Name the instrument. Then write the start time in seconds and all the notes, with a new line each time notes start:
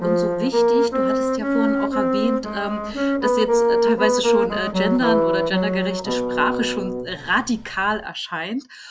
bassoon
0.00 F3
0.51 A#3
0.91 C4
1.40 C#4
1.90 C4
2.43 G#3
2.93 C#4
3.21 B3
3.46 A#3
3.96 B3
4.22 A#3
4.48 G#3
4.73 F#3
4.99 E3
5.51 F#3
6.03 B2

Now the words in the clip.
und so wichtig. Du hattest ja vorhin auch erwähnt, ähm, dass jetzt äh, teilweise schon äh, Gendern oder gendergerechte Sprache schon radikal erscheint.